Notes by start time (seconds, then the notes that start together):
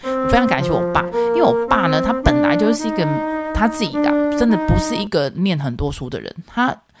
0.03 C4
0.58 F3
1.11 A#3
1.67 C4
2.22 D4
2.78 D#4
3.92 D4
4.48 D#4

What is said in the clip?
我非常感谢我爸，因为我爸呢，他本来就是一个他自己的，真的不是一个念很多书的人，他。